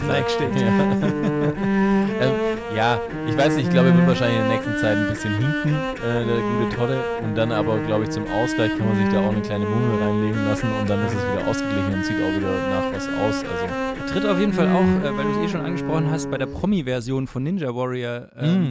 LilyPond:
\new Staff \with { instrumentName = "cello" } { \time 4/4 \tempo 4 = 116 ais4 g4 d4 g4 | a4 ais4 dis4 f4 | c'4 d'4 dis'8 d'8 c'8 ais8 | gis4 ais4 dis2 |
dis'4 g4 gis2 | cis'8 c'8 ais8 b8 cis'4 dis'4 | c'4 cis'4 ais8 c'8 cis'4 | fis4 gis4 cis2 | }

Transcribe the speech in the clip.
gesagt. reingesteckt. Ja. ähm, ja, ich weiß nicht, ich glaube, er wird wahrscheinlich in der nächsten Zeit ein bisschen hinken, äh, der gute Todde. Und dann aber, glaube ich, zum Ausgleich kann man sich da auch eine kleine Mummel reinlegen lassen und dann ist Ja. es wieder ausgeglichen und sieht auch wieder nach was aus. Also, Er tritt auf jeden Fall auch, äh, weil du es eh schon angesprochen hast, bei der Promi-Version von Ninja Warrior ähm, Mm.